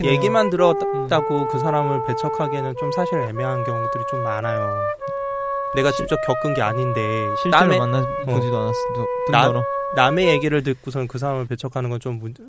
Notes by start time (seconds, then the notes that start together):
0.00 B4
0.53 G4
1.11 A4
2.73 B4
3.33 C#5
4.40 D5
4.97 C#5
6.07 D#5
6.61 C#5
8.27 B4
9.37 C#5
10.18 B4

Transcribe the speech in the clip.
얘기만 음. 들었다고 그 사람을 배척하기에는 좀 사실 애매한 경우들이 좀 많아요. 내가 실- 직접 겪은 게 아닌데 실제로 남의 만나 보지도 않았을 뿐더러 남의 얘기를 듣고선 그 사람을 배척하는 건 좀